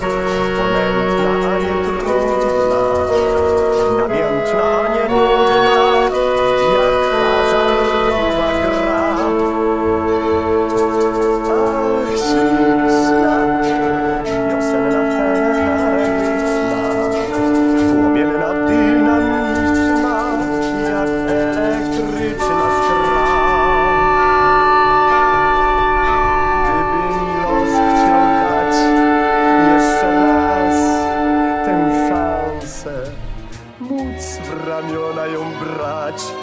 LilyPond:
<<
  \new Staff \with { instrumentName = "flute" } { \time 4/4 \tempo 4 = 59 cis''2 dis''2 | e''4 fis''4 dis''2 | e''4 cis''2. | fis''2 e''2~ |
e''4 fis''2.~ | fis''2 a''2~ | a''2.~ a''16 g''8. | fis''1 | }
  \new Staff \with { instrumentName = "oboe" } { \time 4/4 ais'2 b'2~ | b'4 cis''4 b'2~ | b'4 a'2.~ | a'1~ |
a'1~ | a'2 d''2~ | d''2. a'4~ | a'1 | }
  \new Staff \with { instrumentName = "clarinet" } { \time 4/4 fis'1 | gis'4 fis'2. | e'1 | d'2 cis'2~ |
cis'4 d'2.~ | d'2 fis'2~ | fis'2. e'4 | d'1 | }
  \new Staff \with { instrumentName = "bassoon" } { \time 4/4 fis2 b4 ais4 | gis4 ais4 b4 a4 | gis4 a2. | d2 a2~ |
a4 d'2. | d2 d'2~ | d'2. cis'4 | d'1 | }
>>